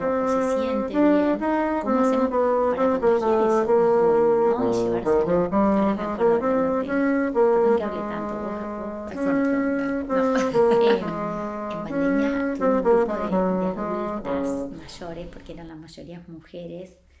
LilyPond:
\new Staff \with { instrumentName = "bassoon" } { \time 4/4 \tempo 4 = 131 c'2 d'4 dis'4 | c'4 b4 c'8 ais8 a4 | ais2 ais,4 dis8 f8 | g4 gis8 ais8 c'4 cis'4 |
ais4 gis2. | cis'2 c'4 ais4 | gis2 cis'4. c'8 | ais8 gis8 fis4 gis4 cis4 | }